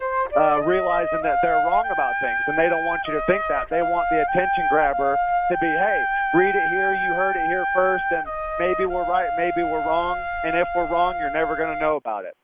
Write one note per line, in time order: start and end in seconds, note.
0.00 0.29 C5
0.31 0.60 D5
0.60 1.21 D#5
1.21 1.83 F5
1.83 3.04 G5
3.04 3.65 D#5
3.70 4.27 F5
4.27 4.88 G5
4.91 5.52 F5
5.52 8.25 G5
8.25 8.86 D#5
8.88 11.94 F5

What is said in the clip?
uh, realizing that they're wrong about things, and they don't want you to think that. They want the attention grabber to be, hey, read it here, you heard it here first, and maybe we're right, maybe we're wrong, and if we're wrong, you're never going to know about it.